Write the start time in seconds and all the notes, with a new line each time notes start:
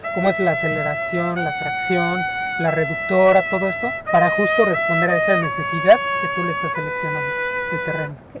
0.03 E5
1.35 F#5
2.67 E5
4.05 D#5
4.73 E5
5.08 D#5
5.42 C#5
6.74 B4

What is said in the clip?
como es la aceleración, la tracción, la reductora, todo esto, para justo responder a esa necesidad que tú le estás seleccionando de terreno.